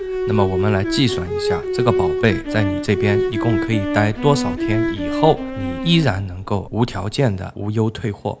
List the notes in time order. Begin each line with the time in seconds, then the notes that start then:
0.00 F#4
0.83 E4
1.04 F#4
1.25 G#4
1.63 F#4
2.26 E4
2.44 D4
2.91 F#4
3.32 E4
3.70 D4
4.16 B3
4.57 E4
4.97 D4
5.35 C4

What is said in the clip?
那么我们来计算一下，这个宝贝在你这边一共可以待多少天以后，你依然能够无条件的无忧退货？